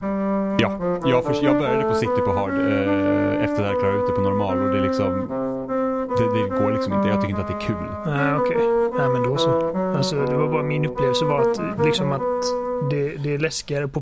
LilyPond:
\new Staff \with { instrumentName = "bassoon" } { \time 4/4 \tempo 4 = 148 g2 f8 e8 d8 d'8 | a4 b4 cis'4 d'4~ | d'4 b2 c'4~ | c'4 c4 c'4 b4 |
c'4 g4 gis2 | cis'8 b8 ais4 b4 e4 | fis4 b,2 b4 | ais8 gis8 ais8 fis8 b2 | }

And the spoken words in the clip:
Ja, jag, för, jag började på city på hard eh, efter att jag klarade ut det på normal och det är liksom det, det går liksom inte. Jag tycker inte att det är kul. Nej, okej. Nej, men då så. Alltså, det var bara min upplevelse var att liksom att det, det är läskigare på